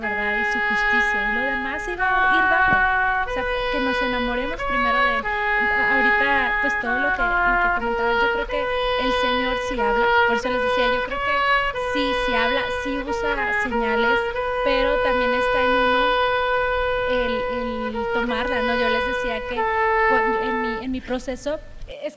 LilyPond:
\new Staff \with { instrumentName = "oboe" } { \time 4/4 \tempo 4 = 92 gis'2. fis'4~ | fis'4 b'2 cis''4 | gis'2~ gis'8 fis'8 f'4 | ais'4 b'2 ais'4 |
b'4 cis''4 b'2 | ais'8 gis'8 ais'4 b'2~ | b'2.~ b'8 ais'8 | b'2 a'2 | }